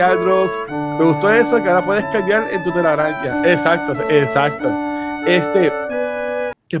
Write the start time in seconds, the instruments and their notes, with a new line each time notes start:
0.00 tuba A3, trombone E4, horn A4, trumpet C#5
0.67 tuba D3, trombone D4, trumpet F#5
1.29 tuba D4
1.98 tuba C#4, trombone E4, trumpet A5
2.30 trombone D4
2.66 trombone E4
2.96 trumpet G5
3.28 trombone D4, tuba D4, trumpet F#5
3.93 trombone A3, tuba C#4, trumpet E5
4.58 tuba D4, trombone D4, trumpet F#5
5.22 trombone A4, horn D5
5.56 tuba C#4
5.88 tuba B3, trombone B4, trumpet G#5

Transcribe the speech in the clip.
Aldros, me gustó eso, que ahora puedes cambiar en tu telaraña. Exacto, exacto. Este, que